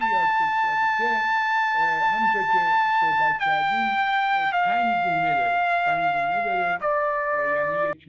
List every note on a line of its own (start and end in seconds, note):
0.00 3.40 A5
3.40 4.52 G5
4.52 6.78 F5
6.80 7.93 D5